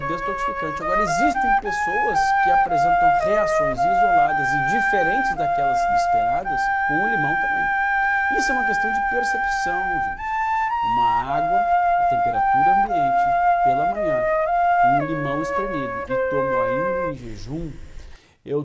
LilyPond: \new Staff \with { instrumentName = "flute" } { \time 4/4 \tempo 4 = 112 cis''4. dis''8 f''8 g''8 gis''4 | g''4 f''4 dis''4 f''4 | g''2 f''2 | g''1~ |
g''2. a''4 | ais''4 f''2 g''4 | f''2 dis''4 f''4 | cis''2 c''2 | }